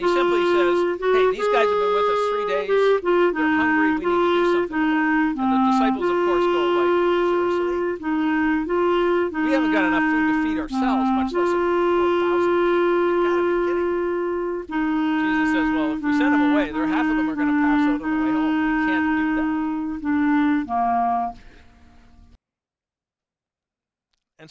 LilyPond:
\new Staff \with { instrumentName = "clarinet" } { \time 4/4 \tempo 4 = 90 f'4. fis'8 gis'2 | g'8 f'8 dis'4 f'4 dis'4 | c'4 f'2. | dis'4 f'4 dis'2 |
c'4 f'2.~ | f'2 dis'2 | d'4 dis'4 d'4 dis'4~ | dis'2 d'4 ais4 | }